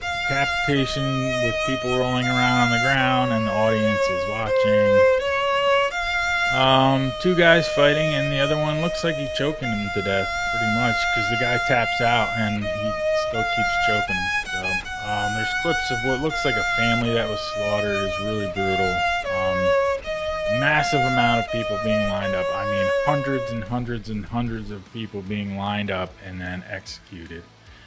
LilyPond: \new Staff \with { instrumentName = "violin" } { \time 4/4 \tempo 4 = 81 f''4 dis''2 f''4 | cis''2 c''4 cis''4 | f''4 dis''2.~ | dis''4 f''2.~ |
f''4 dis''4 f''4 gis''8 fis''16 gis''16 | fis''2 f''4 dis''4~ | dis''4 f''4 cis''4 dis''4 | f''4 dis''4 cis''2 | }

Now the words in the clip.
decapitation with people rolling around on the ground and the audience is watching. Um, two guys fighting, and the other one looks like he's choking him to death, pretty much, because the guy taps out and he still keeps choking him. So um, there's clips of what looks like a family that was slaughtered. is really brutal. Um, massive amount of people being lined up. I mean, hundreds and hundreds and hundreds of people being lined up and then executed.